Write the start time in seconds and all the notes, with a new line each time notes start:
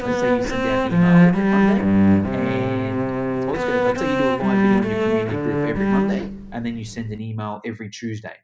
0.00 B3
0.49 C4
0.90 F3
1.33 G3
1.81 G2
2.23 C3
3.55 B3
3.96 C4
4.41 G3
4.83 A3
5.31 D3
5.74 G3